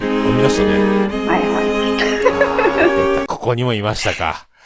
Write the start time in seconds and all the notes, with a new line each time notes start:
0.00 G#3 C4 D#4 G#4
0.55 G3 A#3
1.09 G#3 C4 G#4 D#5
2.17 A#3 C#4 C#5
2.73 G4